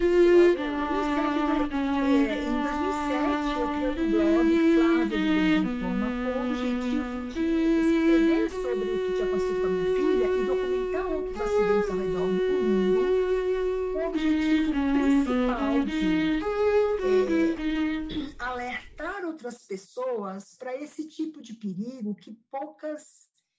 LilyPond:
\new Staff \with { instrumentName = "viola" } { \time 4/4 \tempo 4 = 106 f'4 d'2 cis'4 | d'2. e'4~ | e'4 dis'4 b2~ | b4 e'2 fis'4~ |
fis'1 | gis'4 fis'2.~ | fis'4 dis'4 cis'4 b8 cis'8 | dis'4 gis'4 fis'8 e'8 dis'4 | }